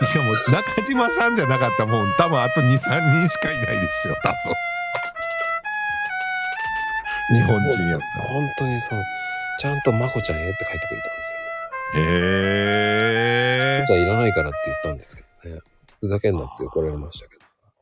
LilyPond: \new Staff \with { instrumentName = "trumpet" } { \time 4/4 \tempo 4 = 128 dis''4 c''4 ais'4 c''4 | cis''4 dis''4 f''4 dis''4~ | dis''4 f''2 e''4 | gis''4 fis''4 a''4 gis''4 |
fis''4 gis''2 fis''4~ | fis''8 gis''8 e''2.~ | e''4 c''4 d''8 e''8 f''4 | g''4 f''2 dis''4 | }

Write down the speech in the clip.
いやもう中島さんじゃなかったもん多分あと2、3人しかいないですよ、多分。日本人やったら。本当にその、ちゃんとまこちゃんへって書いてくれたんですよね。へえ。じゃあいらないからって言ったんですけどね。ふざけんなって怒られましたけど。